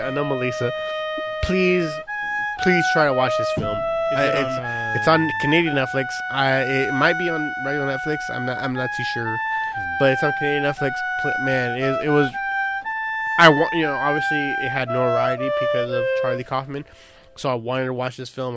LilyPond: \new Staff \with { instrumentName = "clarinet" } { \time 4/4 \tempo 4 = 117 dis''1 | gis''4 fis''4 dis''4 e''4~ | e''4 gis''4 a''4 fis''4~ | fis''1~ |
fis''4 gis''4 a''4 g''4~ | g''4 fis''2 e''8 fis''8 | g''4 a''2 g''4~ | g''4 e''4 d''4 c''4 | }